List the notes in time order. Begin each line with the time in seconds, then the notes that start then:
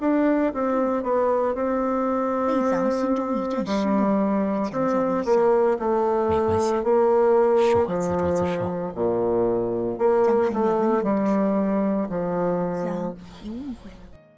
0.00 D4
0.53 C4
1.03 B3
1.55 C4
3.66 G3
4.72 C4
5.24 A#3
5.79 A3
6.83 A#3
7.87 F3
8.94 A#2
9.98 A#3
10.53 A3
11.03 G3
12.09 F3